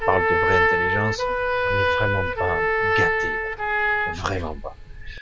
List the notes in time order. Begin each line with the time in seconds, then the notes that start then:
0.00 A4
1.18 B4
2.36 A4
3.58 G#4